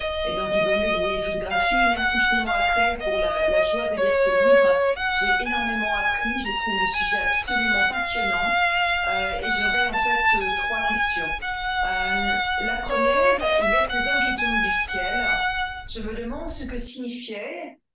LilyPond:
\new Staff \with { instrumentName = "violin" } { \time 4/4 \tempo 4 = 121 dis''2. f''4 | fis''4 f''4 dis''2 | cis''2 fis''4 gis''4~ | gis''4 ais''4 gis''4 fis''4 |
f''2. fis''4 | a''4 gis''2 fis''4~ | fis''2 cis''4 dis''8 e''8 | fis''4 gis''4 fis''2 | }